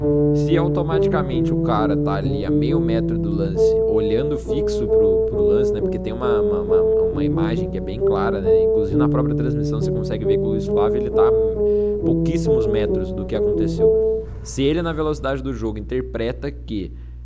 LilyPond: \new Staff \with { instrumentName = "tuba" } { \time 4/4 \tempo 4 = 135 d2 g8 fis8 e4 | d4 cis8 d8 e2 | a2 gis4 a4 | gis4 fis4 gis4 a4 |
d8 e8 fis4 g4 a4 | d2 fis4 g4 | gis4 a4 gis4 e4 | a8 gis8 fis4 gis8 e8 a4 | }